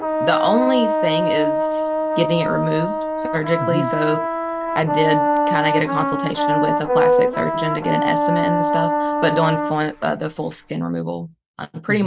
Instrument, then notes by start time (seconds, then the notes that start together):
trombone
0.00 D#4
3.42 E4
4.86 D4
5.85 C#4
6.34 D4
6.86 B3
7.32 E4
7.82 D4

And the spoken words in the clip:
The only thing is getting it removed surgically. Mm-hmm. So I did kind of get a consultation with a plastic surgeon to get an estimate and stuff, but doing full, uh, the full skin removal on pretty mm-hmm.